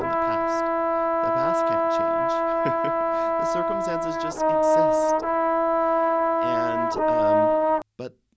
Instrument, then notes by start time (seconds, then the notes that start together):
trombone
0.00 E4
4.36 D#4
5.22 E4
6.97 D#4